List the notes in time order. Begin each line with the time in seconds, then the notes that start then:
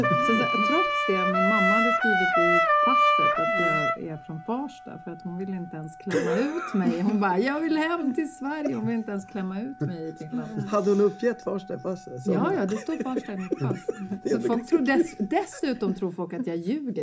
0.02 D5
1.33 E5
2.00 F#5
2.33 E5
2.67 D5
3.35 E5
3.97 F#5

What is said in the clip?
Så, så trots det, min mamma hade skrivit i passet att jag är från Farsta för att hon ville inte ens klämma ut mig. Hon bara, jag vill hem till Sverige. Hon vill inte ens klämma ut mig i Finland. Hade hon uppgett Farsta i passet? Så- Ja, ja, det står Farsta i mitt pass. Så folk tror dess, dessutom tror folk att jag ljuger.